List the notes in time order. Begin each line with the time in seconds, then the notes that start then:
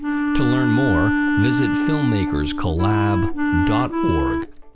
0.00 D4
2.76 E4
3.33 D4
3.88 E4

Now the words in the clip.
To learn more, visit filmmakerscollab.org.